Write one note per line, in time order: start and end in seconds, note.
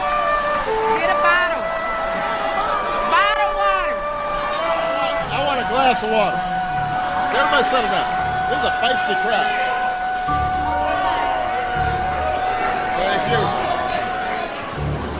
0.00 0.65 D5
0.66 0.99 A4
1.00 1.32 D5
1.32 2.64 E5
2.65 4.59 D5
4.59 5.24 E5
5.26 14.49 F#5